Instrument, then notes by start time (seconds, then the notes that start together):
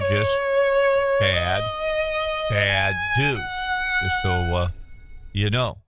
violin
0.00 C#5
1.33 D#5
2.67 G#5
3.35 F#5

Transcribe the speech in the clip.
just bad, bad dudes. Just so uh, you know,